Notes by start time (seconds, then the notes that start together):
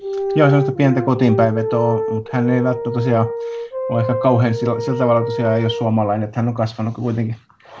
0.00 G4
0.74 F4
1.13 G4
1.48 A4
2.25 A#4
3.71 C5
4.43 A#4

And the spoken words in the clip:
Joo, sellaista pientä kotiinpäinvetoa, mutta hän ei välttämättä tosiaan ole ehkä kauhean sillä, sillä tavalla tosiaan ei ole suomalainen, että hän on kasvanut kuitenkin